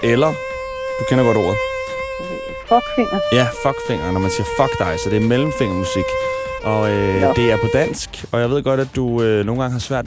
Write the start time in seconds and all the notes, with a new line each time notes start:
0.00 C5
2.67 D5
3.53 A#4
5.33 C5
6.60 A#4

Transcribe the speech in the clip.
Eller, du kender godt ordet. Fuckfinger. Ja, fuckfinger, når man siger fuck dig, så det er mellemfingermusik. Og øh, Nå. det er på dansk, og jeg ved godt, at du øh, nogle gange har svært